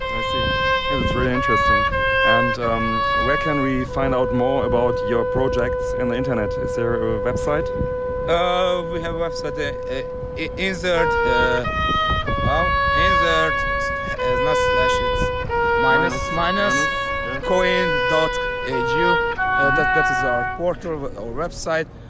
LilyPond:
\new Staff \with { instrumentName = "oboe" } { \time 4/4 \tempo 4 = 93 c''2 cis''4 c''4 | cis''2 b'2~ | b'1~ | b'1~ |
b'4 ais'4 dis''4 cis''4~ | cis''2 b'2 | ais'4 cis''2 b'4~ | b'4 ais'4 fis'2 | }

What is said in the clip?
I see. Yeah, that's really interesting. And um, where can we find out more about your projects in the internet? Is there a website? Uh, we have website uh, uh, insert. Uh, how insert uh, not slash it's minus Minus, minus, minus, yeah. coin.hu. Uh, that, that is our portal, our website,